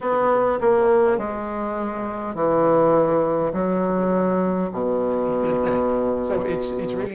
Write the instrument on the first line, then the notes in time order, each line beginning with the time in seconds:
bassoon
0.00 B3
0.60 A#3
1.18 G#3
2.34 E3
3.53 F#3
4.72 B2